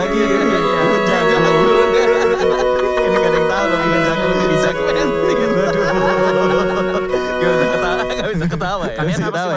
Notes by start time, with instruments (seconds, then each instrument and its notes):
0.00 bassoon C#4, clarinet G#4, oboe C#5, violin E5
0.60 bassoon B3
1.19 bassoon A#3, clarinet F#4
2.38 bassoon B3, oboe B4, violin D#5
2.94 bassoon A#3
3.56 bassoon G#3, clarinet E4, violin E5
4.12 bassoon F#3, clarinet F#4, violin D#5
4.72 bassoon E3, clarinet G#4, violin C#5
5.89 bassoon F#3, clarinet F#4, oboe A#4
7.08 bassoon B2, oboe B4, violin D#5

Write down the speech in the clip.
Lagi Iya. bihun jagung. Ini gak ada yang tahu loh bihun jagung itu bijak. Segmentin. Waduh. gak bisa ketawa, gak bisa ketawa ya. Kalian harus tahu ya.